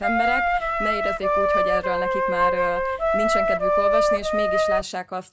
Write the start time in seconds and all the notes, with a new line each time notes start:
0.02 F5
0.59 E5
1.21 D5
1.82 C5
2.98 E5
3.59 D5
4.21 D#5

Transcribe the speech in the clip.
emberek, ne érezzék úgy, hogy erről nekik már nincsen kedvük olvasni, és mégis lássák azt,